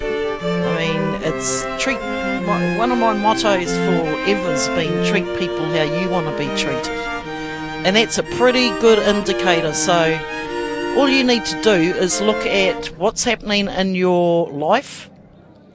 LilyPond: <<
  \new Staff \with { instrumentName = "violin" } { \time 4/4 \tempo 4 = 149 d''2. e''4~ | e''4 f''4 gis''4 g''4~ | g''4 f''4 g''4 f''4 | dis''4 d''2. |
dis''4 f''4 g''2~ | g''8 ais''4. c'''8 ais''8 gis''4 | g''4. gis''8 ais''4. gis''8 | g''2 f''2 | }
  \new Staff \with { instrumentName = "violin" } { \time 4/4 a'4 d''8 c''8 b'4 c''4~ | c''1~ | c''8 ais'8 a'4 c''2 | a'4 ais'2.~ |
ais'1~ | ais'4 dis''2 d''4 | ais'1~ | ais'2 c''4 ais'4 | }
  \new Staff \with { instrumentName = "viola" } { \time 4/4 fis'8 g'8 a'4 g'2~ | g'4 c'4 f'2 | e'4 c'4 dis'4 c'4 | f'1 |
dis'4. d'8 dis'2~ | dis'8 f'8 g'4 gis'8 g'8 f'4 | dis'2 f'8 dis'16 f'4~ f'16 | dis'2. d'4 | }
  \new Staff \with { instrumentName = "cello" } { \time 4/4 d'4 f4 g4 c4 | c'8 ais8 gis8 g8 f4 c'4 | c4 f4 c'4 a4 | f4 ais2~ ais8 gis8 |
g8 dis8 ais4 dis2~ | dis4 dis'4 gis4 ais4 | dis4 dis'4 d'2 | dis'2 a4 ais4 | }
>>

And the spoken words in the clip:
I mean, it's treat. My, one of my mottos forever's been treat people how you want to be treated, and that's a pretty good indicator. So, all you need to do is look at what's happening in your life.